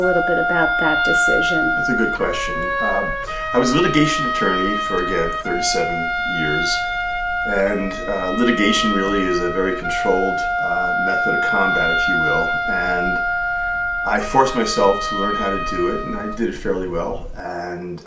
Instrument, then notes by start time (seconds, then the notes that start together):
oboe
0.00 F5
2.18 C#5
3.26 D#5
5.44 F5
7.65 D#5
9.82 F5
14.19 D#5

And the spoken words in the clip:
little bit about that decision. That's a good question. Uh, I was a litigation attorney for, again, 37 years. And uh, litigation really is a very controlled uh, method of combat, if you will. And I forced myself to learn how to do it, and I did it fairly well. And